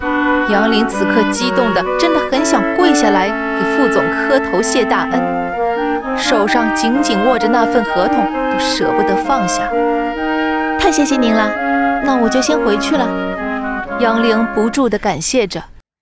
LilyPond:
<<
  \new Staff \with { instrumentName = "flute" } { \time 4/4 \tempo 4 = 130 b'4 fis'4 b'4 cis''4 | d''4 e''4 fis''4 e''4~ | e''2. f''4~ | f''8 g''8 gis''4 g''4 f''4~ |
f''4 g''4 gis''4 g''4 | f''2 g''2 | dis''4 f''4 dis''4 cis''4 | dis''2 cis''2 | }
  \new Staff \with { instrumentName = "oboe" } { \time 4/4 fis'2 b'4 ais'4 | b'4 a'2.~ | a'1 | ais'4 dis'8 f'8 g'4 c''4 |
ais'2 c''4 g'4 | c''4 ais'2. | gis'2~ gis'8 fis'8 f'4 | ais'4 gis'8 fis'8 f'2 | }
  \new Staff \with { instrumentName = "clarinet" } { \time 4/4 d'4 cis'4 d'4 fis'4~ | fis'4 e'4 d'4 cis'4~ | cis'2 c'2 | ais8 d'8 c'8 ais8 dis'2 |
d'4 dis'2.~ | dis'4 d'4 dis'2~ | dis'4 cis'4 c'4 cis'4~ | cis'4 c'4 gis2 | }
  \new Staff \with { instrumentName = "bassoon" } { \time 4/4 b4 a4 g4 fis4 | b4 cis'4 d'4 a4~ | a2. f4 | ais4 c'8 d'8 dis'4 gis4 |
ais4 dis'8 d'8 c'4 ais4 | gis4 ais4 dis'2 | c'4 cis'4 gis4 ais8 gis8 | fis4 gis4 cis2 | }
>>